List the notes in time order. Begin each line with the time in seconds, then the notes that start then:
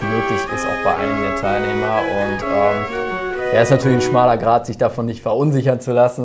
0.00 E4 G4 C#5 G5
0.46 C4 G#4 D#5 G#5
0.95 C#4 C#5 E5
1.41 D#4 F#4 B4 F#5
1.90 E4 G#5
2.17 D#4 F#4
2.37 C#4 G#4 C#5 E5
2.62 B3
2.86 A#3 F#4 F#5
3.08 F#3
3.33 B3 B4 D#5
3.82 B2 D#4 F#4 B4